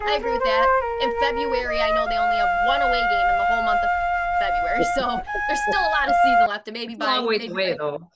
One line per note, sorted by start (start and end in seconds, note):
0.00 0.19 G#4
0.21 0.39 A#4
0.39 0.80 C5
0.80 1.63 A#4
1.64 2.05 D#5
2.05 5.01 F5
5.01 5.22 F#5
5.26 6.06 G#5
6.06 6.46 F5